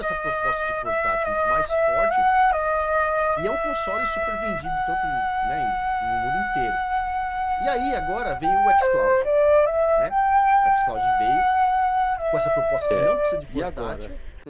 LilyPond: \new Staff \with { instrumentName = "flute" } { \time 4/4 \tempo 4 = 143 dis''2 e''4 dis''4 | e''4 fis''4 dis''2 | e''2. fis''4~ | fis''1~ |
fis''1 | g''4 c''4 d''4 e''4 | g''2 fis''2~ | fis''4 e''4. d''4. | }